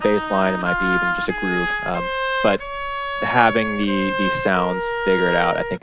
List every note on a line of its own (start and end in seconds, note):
0.00 0.65 D#4
0.65 1.28 F4
1.28 1.92 G#4
1.93 2.57 C5
2.59 3.87 C#5
3.87 4.51 C5
4.52 5.78 A#4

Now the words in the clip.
bass line, it might be even just a groove. Um, but having the the sounds figured out, I think,